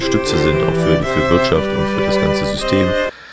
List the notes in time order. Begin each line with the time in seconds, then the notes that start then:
0.00 C3 E4 G4 C5
0.24 D3 F4
0.52 E3 G4
0.77 D5
1.02 C3 C5 E5
1.52 G3 B4 D5
2.58 C4 C5 D#5
2.84 D4